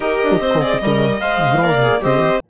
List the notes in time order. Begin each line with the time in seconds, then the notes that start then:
0.00 D#4 G4 A#4 D#5
0.23 D4
0.40 C4 C5
0.61 G#4 D5
0.80 G3 A#4 D#5
1.19 G#3 C5 F5
1.61 A#3 A#4 D5
1.82 G#4
2.00 C4 G4 C5 D#5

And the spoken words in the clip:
отколкото в грозните